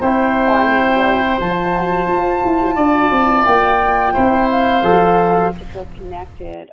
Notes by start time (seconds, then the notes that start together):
0.00 C4 E4 C5 G5
1.39 F3 F4 A5
2.07 F4
2.44 E4
2.75 D4 D5
3.10 C4
3.45 A#3 G5
4.12 C4 E4 C5
4.50 F5
4.82 F3 A4